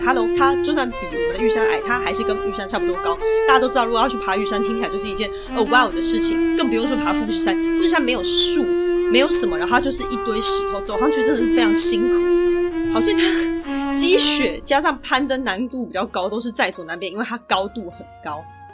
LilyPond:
\new Staff \with { instrumentName = "viola" } { \time 4/4 \tempo 4 = 132 f'2 c''8 ais'8 a'4 | g'2 f'8 g'8 a'4 | g'1 | c'8 d'8 e'2 d'4 |
e'2 f'2~ | f'2 g'2 | a'4 e'4 f'2 | e'2 cis'4 d'4 | }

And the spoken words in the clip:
它的它就算比我们的玉山矮，它还是跟玉山差不多高。大家都知道，如果要去爬玉山，听起来就是一件哦哇哦的事情，更不用说爬富士山。富士山没有树，没有什么，然后它就是一堆石头，走上去真的是非常辛苦。好，所以它积雪加上攀登难度比较高，都是在左南边，因为它高度很高。